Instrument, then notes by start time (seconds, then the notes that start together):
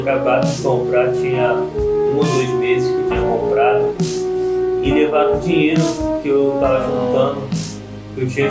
horn
0.00 C#4
0.57 F#4
1.71 G#4
2.27 F#4
3.37 G#4
3.96 F#4
5.11 G#4
5.40 F#4
5.69 E4
5.95 D#4
6.27 C#4
6.79 B3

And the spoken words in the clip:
acabado de comprar, tinha um ou dois meses que eu tinha comprado e levaram dinheiro que eu estava juntando, eu tinha